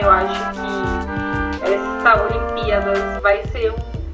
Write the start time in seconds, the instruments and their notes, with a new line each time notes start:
0.00 bassoon G3, clarinet A#3, oboe D4, flute G4
0.26 oboe E4
0.54 clarinet C4, oboe F#4, flute A4
1.05 clarinet D4, oboe G4, flute A#4
1.57 bassoon A3, clarinet C4, oboe F4, flute C5
2.12 bassoon A#3, clarinet A#3, flute D5
2.67 bassoon G3, oboe G4, flute E5